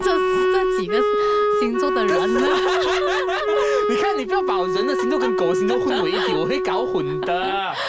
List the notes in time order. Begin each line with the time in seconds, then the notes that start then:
0.00 F#4
0.86 G#4
1.70 F#4
3.40 G#4
4.23 F#4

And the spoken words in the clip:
这这几个星座的人呢？你看，你不要把人的星座跟狗的星座混为一体，我会搞混的。